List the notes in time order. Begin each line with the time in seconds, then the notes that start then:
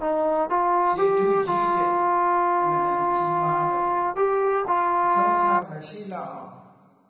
0.00 D#4
0.49 F4
0.97 G4
1.46 F4
4.15 G4
4.67 F4